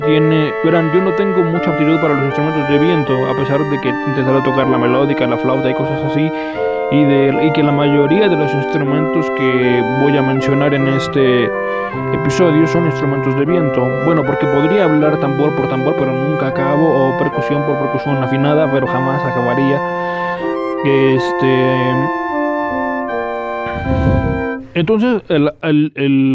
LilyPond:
<<
  \new Staff \with { instrumentName = "trumpet" } { \time 4/4 \tempo 4 = 78 e''2 f''4 g''4 | ais''4 a''4 g''2~ | g''8 f''2 g''4 e''8~ | e''8 g''4 e''4 d''4 c''8~ |
c''4. e''4 fis''4 g''8~ | g''4. a''4 g''4.~ | g''8 a''2 ais''16 c'''16 ais''8 a''8~ | a''2 g''2 | }
  \new Staff \with { instrumentName = "horn" } { \time 4/4 cis''2 d''2~ | d''4.~ d''16 c''16 ais'2~ | ais'8 c''4 ais'8 gis'8 g'4.~ | g'2 c''8 b'4 g'8~ |
g'4. c''2~ c''8 | b'8 c''2 d''4 c''8~ | c''1~ | c''4 d''2 c''8 ais'8 | }
  \new Staff \with { instrumentName = "trombone" } { \time 4/4 a'2. d'4 | g'4. f'4 dis'4.~ | dis'4. d'2 c'8~ | c'8 d'4 c'8 g'4 f'8 e'8~ |
e'4. g'4 a'4 g'8~ | g'4. f'2 e'8~ | e'8 f'2 g'4 f'8~ | f'2. e'4 | }
  \new Staff \with { instrumentName = "tuba" } { \time 4/4 a2 d'8. gis16 ais8 a8 | g4 d'4 dis'2~ | dis'8 a4 ais4 b4 c'8~ | c'8 b4 c'8 e8 g4 c8~ |
c4. c'8 b8 a4 e8~ | e4. f4 ais4 c'8~ | c'8 f2 e'4 f'8~ | f'8 e'8 d'8 c'8 ais4 c'4 | }
>>